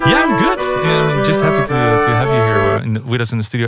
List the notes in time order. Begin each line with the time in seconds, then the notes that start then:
0.00 E4 G4 B4
0.28 A4 C#5
0.54 B3 F#4 B4 D5
0.83 A3
1.12 G3 G4
1.39 C#5 E5
1.66 D3 A4 D5 F#5
2.22 A3 C#5 E5
2.51 G4